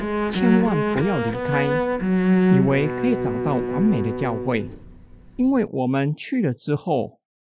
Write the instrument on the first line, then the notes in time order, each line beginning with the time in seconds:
cello
0.00 G#3
0.35 F#3
0.64 G#3
1.00 A#3
1.32 B3
2.01 F#3
2.67 B2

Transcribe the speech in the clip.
千万不要离开，以为可以找到完美的教会，因为我们去了之后，